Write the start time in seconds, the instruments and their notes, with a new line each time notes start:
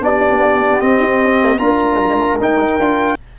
0.00 tuba B3, trombone D4, horn G4, trumpet D5
0.80 trombone C4, tuba C4, trumpet D#5
1.58 tuba D4, trombone F4, horn A#4, trumpet A#5
2.39 tuba D#4, trombone D#4, trumpet G5
2.79 tuba D4, trombone F4